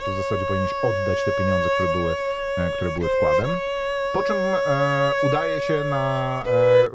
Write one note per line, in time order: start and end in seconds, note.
0.00 3.00 C#5
3.02 3.44 C5
3.44 6.44 C#5
6.45 6.86 B4